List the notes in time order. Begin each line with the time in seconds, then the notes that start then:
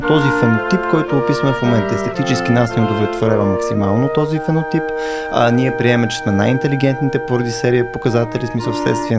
0.00 A#3 D4 F4 A#4
0.51 A3 F4 C5
1.06 A#3 A#4 D5
1.60 G3 G4 E5
2.12 F3 C4 A4 F5
2.67 A3 F4 C5
3.22 A#3 A#4 D5
3.73 D#3 D#4 D#5
4.33 G5
8.06 D#4
8.29 G#5
8.56 D4 F4 A#5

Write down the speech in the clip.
този фенотип, който описваме в момента. Естетически нас ни удовлетворява максимално този фенотип. А, ние приемаме, че сме най-интелигентните поради серия показатели, смисъл вследствие